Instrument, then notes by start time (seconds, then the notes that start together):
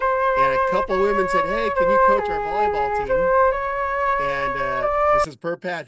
flute
0.00 C5
0.88 C#5
1.75 C5
2.18 G#4
3.08 C5
3.51 C#5
4.82 D5